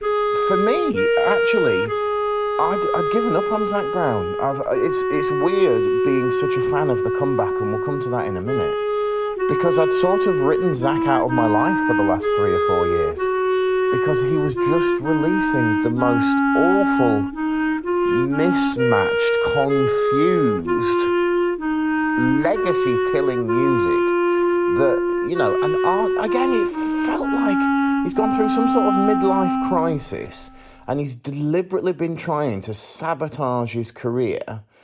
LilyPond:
\new Staff \with { instrumentName = "clarinet" } { \time 4/4 \tempo 4 = 64 gis'4 ais'4 gis'2~ | gis'4 fis'2.~ | fis'4 gis'4 fis'4. e'8 | dis'4 gis'4 fis'4. f'8 |
dis'4 cis'4. dis'8 f'8 cis'8 | ais'4 gis'4 f'4 dis'4 | fis'4 f'2 fis'4 | f'8 dis'8 cis'4 c'2 | }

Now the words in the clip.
for me, actually, I'd I'd given up on Zac Brown. I've it's it's weird being such a fan of the comeback, and we'll come to that in a minute, because I'd sort of written Zac out of my life for the last three or four years, because he was just releasing the most awful, mismatched, confused, legacy killing music that you know and art again it felt like he's gone through some sort of midlife crisis and he's deliberately been trying to sabotage his career